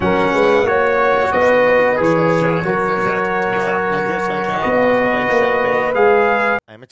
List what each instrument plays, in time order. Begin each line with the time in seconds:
0.00 tuba F#3, trombone C#4, horn A#4, trumpet F#5
0.33 tuba G#3, horn B4
0.63 tuba A#3, trombone F#4, trumpet C#5, horn C#5
1.32 tuba B3, horn B4, trumpet D#5
1.96 tuba E3, trombone G#4, trumpet C#5
2.63 tuba F#3, trombone F#4, horn A#4
4.61 tuba B3, horn B4, trumpet D#5
5.30 tuba A#3
5.94 tuba G#3, trombone G#4, trumpet F5